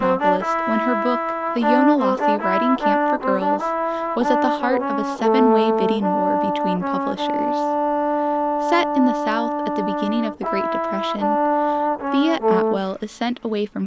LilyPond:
\new Staff \with { instrumentName = "trombone" } { \time 4/4 \tempo 4 = 150 c'8 d'8 e'2. | d'4 c'8 d'8 e'4 d'4 | c'8 d'8 e'4. d'4 cis'16 b16 | cis'4 a2 d'4~ |
d'4 cis'4 d'2~ | d'1~ | d'2 e'2 | d'2 cis'4 a4 | }